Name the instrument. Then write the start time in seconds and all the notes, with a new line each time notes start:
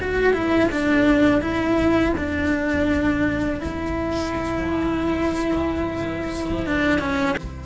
cello
0.00 F#4
0.33 E4
0.71 D4
1.41 E4
2.17 D4
3.60 E4
6.66 D4
6.99 C#4